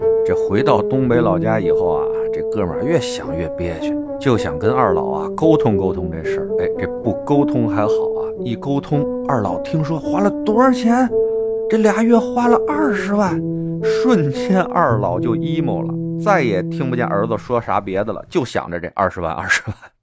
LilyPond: \new Staff \with { instrumentName = "tuba" } { \time 4/4 \tempo 4 = 111 a4 gis4 e4 a4~ | a4 b4 cis'4 d'8 cis'8 | b8 a8 g4 a8 g8 fis8 g8 | a8 b8 cis'8 d'4 a4 fis8~ |
fis8 b4 cis'4 d'4 b8~ | b8 a2 b8 a8 gis8 | fis8 e4 a4 b4 b,8 | e1 | }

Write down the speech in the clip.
这回到东北老家以后啊，这哥们儿越想越憋屈。就想跟二老啊沟通沟通这事儿，哎，这不沟通还好啊，一沟通，二老听说花了多少钱，这俩月花了二十万，瞬间二老就 emo 了，再也听不见儿子说啥别的了，就想着这二十万二十万。